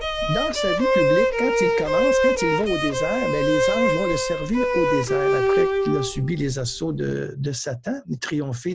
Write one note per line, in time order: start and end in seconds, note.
0.00 0.53 D#5
0.55 0.79 D5
0.79 1.31 C5
1.31 1.84 A#4
1.86 2.37 C5
2.37 2.63 A#4
2.66 2.91 D#5
2.91 4.50 C5
4.53 5.06 B4
5.07 6.13 G4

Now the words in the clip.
dans sa vie publique, quand il commence, quand il va au désert, ben, les anges vont le servir au désert après qu'il a subi les assauts de, de Satan, triomphé